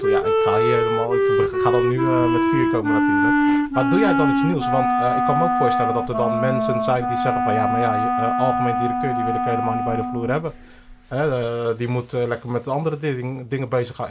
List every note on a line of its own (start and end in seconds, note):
0.00 0.21 G4
0.21 1.08 A4
1.08 1.49 G4
1.49 1.93 F#4
1.94 2.81 E4
2.81 3.68 D4
3.69 4.56 C#4
4.57 6.09 B3
6.09 6.96 A3
6.97 10.45 B3